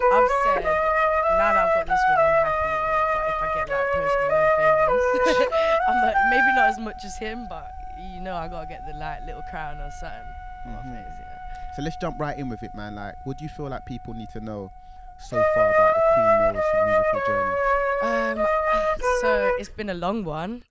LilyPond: \new Staff \with { instrumentName = "flute" } { \time 4/4 \tempo 4 = 98 b'8 cis''8 dis''4 e''4 fis''8 e''8 | dis''2 cis''4 dis''4 | b'4 e''8 fis''8 g''4 fis''4~ | fis''1~ |
fis''1~ | fis''1~ | fis''4 dis''4 e''4 dis''4 | cis''2 dis''4 b'4 | }